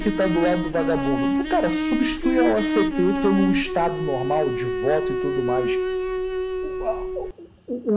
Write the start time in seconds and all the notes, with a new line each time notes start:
0.00 D#4
0.75 C#4
1.44 D#4
2.22 E4
2.56 D#4
2.90 C#4
3.65 F#4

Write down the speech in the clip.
que está do lado do vagabundo? Cara, substitui a OCP pelo Estado normal, de voto e tudo mais. O, o,